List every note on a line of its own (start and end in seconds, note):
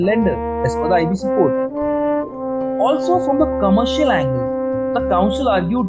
0.02 1.17 A#3
1.18 1.69 C4
1.69 2.27 D4
2.29 5.76 C4